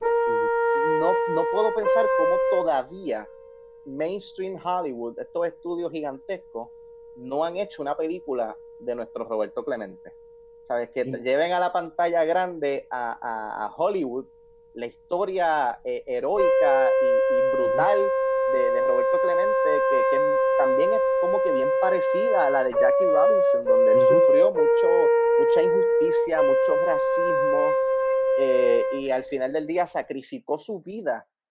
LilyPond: \new Staff \with { instrumentName = "horn" } { \time 4/4 \tempo 4 = 66 ais'2 c''4 ais'4~ | ais'1~ | ais'1~ | ais'1~ |
ais'2 c''2~ | c''1~ | c''4 cis''4 c''4 ais'4~ | ais'4 c''2. | }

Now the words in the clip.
no, no puedo pensar cómo todavía mainstream Hollywood, estos estudios gigantescos, no han hecho una película de nuestro Roberto Clemente. ¿Sabes? Que lleven a la pantalla grande a, Hollywood la historia eh, heroica y, brutal de, Roberto Clemente, que, también es como que bien parecida a la de Jackie Robinson, donde él sufrió mucho, mucha injusticia, mucho racismo, eh, y al final del día sacrificó su vida